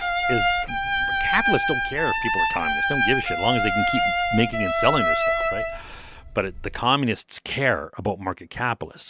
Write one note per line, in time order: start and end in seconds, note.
0.00 0.65 F5
0.67 1.96 G5
1.96 2.59 A5
2.59 3.23 G5
3.25 4.52 F5
4.52 5.81 E5